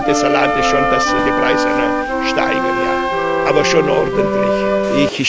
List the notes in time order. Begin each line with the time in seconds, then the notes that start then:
0.00 D4 A4 D5 F5
0.56 C4
1.04 B3 D4 G5
2.06 C4 E4 C5
2.57 F4
3.10 E3 G4
3.59 F3
4.11 G3 B4 D5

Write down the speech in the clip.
den Salaten schon, dass die Preise steigen, ja. Aber schon ordentlich. Ich